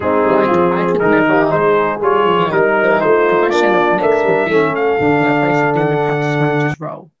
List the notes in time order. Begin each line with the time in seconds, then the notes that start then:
0.00 G#3 C4 D#4 G#4
0.24 G3
0.46 F3 F4
0.75 G#4
0.98 D#3 D#4 A#4
1.28 G4
1.50 G#3 G#4 C5
2.00 G3 F4 C#5
2.24 F3
2.49 G3 D#4 A#4
3.00 A3 F4 C5
3.49 A#3 D4 D5
4.00 A3 A#4 E5
4.23 G3
4.48 A3 C#4 A4
4.75 F5
4.99 D3 D4
5.75 F#5